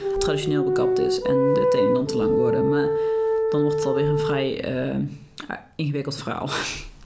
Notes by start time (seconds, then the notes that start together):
0.00 G4
0.41 F#4
1.20 B4
2.05 A4